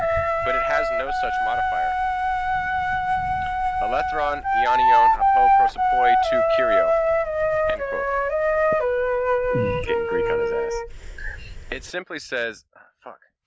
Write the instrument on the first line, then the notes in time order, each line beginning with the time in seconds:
flute
0.00 E5
1.05 F#5
4.43 G5
4.64 A5
5.19 G5
5.75 F#5
6.23 E5
7.25 D#5
7.78 C#5
8.29 D#5
8.80 B4
9.86 A#4